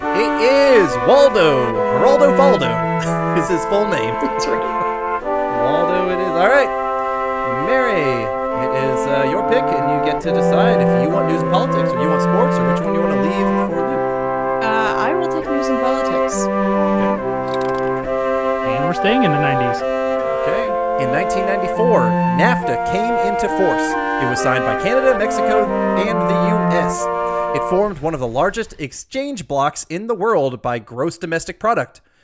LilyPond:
<<
  \new Staff \with { instrumentName = "flute" } { \time 4/4 \tempo 4 = 69 d''2 e''4. d''8 | c''2 d''4 e''4~ | e''2~ e''8. f''4 d''16~ | d''8. e''16 cis''8. d''2 c''16~ |
c''4.~ c''16 e''4 d''4 c''16~ | c''8. e''8. f''16 g''4 e''4 f''16~ | f''4 a''4 f''4 g''4~ | g''4 f''8 dis''8 d''8 dis''8 d''4 | }
  \new Staff \with { instrumentName = "saxophone" } { \time 4/4 a'4 b'2 a'8 gis'8 | a'2 g'2~ | g'4.~ g'16 a'2 g'16~ | g'4~ g'16 c''4. b'4 g'16~ |
g'4.~ g'16 c''4 b'4 g'16~ | g'8. c''4 d''4 c''4~ c''16~ | c''2 ais'2 | dis''8 d''8 c''8 ais'8 a'4 ais'4 | }
  \new Staff \with { instrumentName = "trombone" } { \time 4/4 fis'2 b4 e'4~ | e'4 f'4 d'4 c'4~ | c'2.~ c'8. b16~ | b8. c'4 a'4 g'8 f'8 e'16~ |
e'4.~ e'16 g'4. d'8 e'16~ | e'8. g'2. f'16~ | f'2. dis'8 f'8 | g'4 c'4 f'2 | }
  \new Staff \with { instrumentName = "cello" } { \time 4/4 d'8 cis'8 b8 a8 gis8 fis8 e4 | a2 b4 c'4~ | c'4.~ c'16 a4 d4 f16~ | f8. e4 f4 g4 c16~ |
c4.~ c16 c'4 g4 c16~ | c8. c'4 b4 c'8 ais8 a16~ | a4 f4 ais4 dis'8 d'8 | c'8 ais8 a8 g8 f4 ais4 | }
>>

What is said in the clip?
It is Waldo. Geraldo Faldo is his full name. That's right. Waldo, it is. All right. Mary, it is uh, your pick, and you get to decide if you want news and politics or you want sports or which one you want to leave for Luke. Uh I will take news and politics. Okay. And we're staying in the 90s. Okay. In 1994, NAFTA came into force. It was signed by Canada, Mexico, and the U.S. It formed one of the largest exchange blocks in the world by gross domestic product.